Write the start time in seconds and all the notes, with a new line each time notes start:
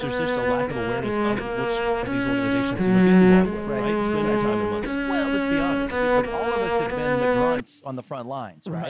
0.00 B3
0.70 A#3
1.03 G#3
1.39 A#3
2.06 C#4
2.78 F#3
3.45 G#3
4.86 C#4
5.90 B3
6.24 A#3
6.89 B3